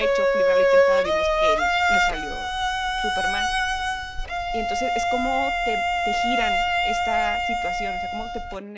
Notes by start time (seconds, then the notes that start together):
0.00 C#5
1.04 D#5
1.58 F5
2.13 F#5
4.28 F5